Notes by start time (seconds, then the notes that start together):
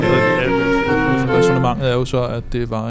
0.00 F3 F4 A4 C5
0.20 D#4
0.42 F#3 C#4 A#4
0.83 D#3 C4 F#4
1.05 C3
1.26 F3 F4 A4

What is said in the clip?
øh, og øh, altså resonemanget er jo så, at det var